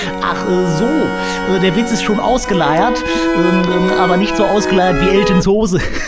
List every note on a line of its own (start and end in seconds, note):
0.00 2.40 F#3
0.00 2.42 C#4
0.00 2.41 A#4
0.06 3.02 F#5
2.41 3.05 B3
2.41 3.06 D#4
2.41 4.81 B4
3.02 3.63 E4
3.02 3.64 E4
3.02 3.62 G#5
3.63 4.24 D#4
3.63 4.20 F#4
3.63 4.24 F#5
4.20 4.50 E4
4.20 4.55 E4
4.20 5.43 G#5
4.52 4.84 D#4
4.52 4.82 F#4
4.82 5.12 C#4
4.82 5.43 G#4
4.82 5.12 E5
5.12 5.42 B3
5.12 5.43 D#5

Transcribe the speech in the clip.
Ach äh, so, äh, der Witz ist schon ausgeleiert, ähm, ähm, aber nicht so ausgeleiert wie Eltons Hose.